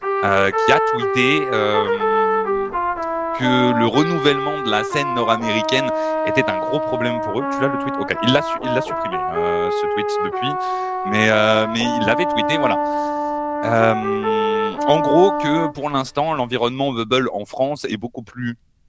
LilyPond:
\new Staff \with { instrumentName = "trombone" } { \time 4/4 \tempo 4 = 122 g'4 a'4 g'4. a'16 ais'16 | a'4 g'8 f'8 e'4 d'4 | g'2 f'4 dis'4~ | dis'2. cis'4~ |
cis'8 e'4 dis'8 e'8 fis'8 gis'4~ | gis'4 fis'2 e'4 | d'1 | fis'8 g'8 a'4 d'2 | }